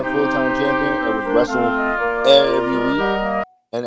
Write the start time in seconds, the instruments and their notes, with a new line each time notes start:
0.00 bassoon C3, clarinet D#4, oboe G4, flute C5
0.98 bassoon C4
1.24 bassoon A#3, clarinet D4
1.46 bassoon A3, clarinet C4, oboe F4, flute F5
1.75 flute D#5
1.97 bassoon A#3, clarinet A#3, flute D5
2.44 clarinet F4, oboe A#4
2.72 bassoon G#3
2.95 bassoon G3, clarinet G4, flute D#5
3.20 clarinet A#3